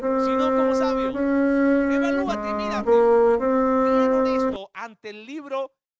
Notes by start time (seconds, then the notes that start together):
0.00 C4
1.12 C#4
2.26 G#3
2.85 A#3
3.38 C4